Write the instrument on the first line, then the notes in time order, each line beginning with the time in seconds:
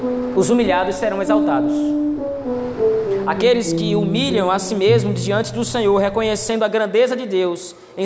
tuba
0.00 B3
0.65 C#4
1.24 D4
2.18 C#4
2.44 B3
2.77 A3
3.05 G3
3.35 F#3
3.64 E3
4.28 F#3
4.87 B2